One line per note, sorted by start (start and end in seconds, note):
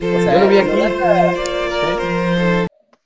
0.00 0.33 F3
0.00 2.36 F4
0.00 0.34 A4
0.00 1.35 C5
0.33 0.66 G3
0.33 0.68 A#4
0.67 1.00 A3
0.67 1.69 C5
1.04 1.34 F3
1.34 2.02 A#3
1.34 1.98 D5
1.69 2.36 A#4
1.98 2.67 F3
1.98 2.65 C5
2.36 2.67 D#4
2.36 2.67 A4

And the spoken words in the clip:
O sea, Yo lo vi aquí. Sí.